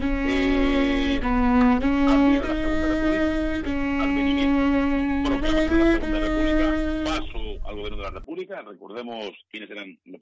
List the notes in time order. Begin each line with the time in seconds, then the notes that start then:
0.00 C#4
1.22 B3
1.81 C#4
2.43 D#4
3.64 C#4
5.42 D#4
5.68 E4
6.01 D#4